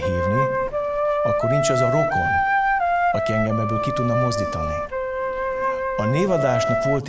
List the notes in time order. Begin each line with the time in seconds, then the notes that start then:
0.00 C5
0.71 D5
1.40 E5
2.10 G5
2.79 F5
3.13 E5
3.48 D5
4.90 C5
6.28 E5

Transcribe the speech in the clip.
hívni, akkor nincs az a rokon, aki engem ebből ki tudna mozdítani. A névadásnak volt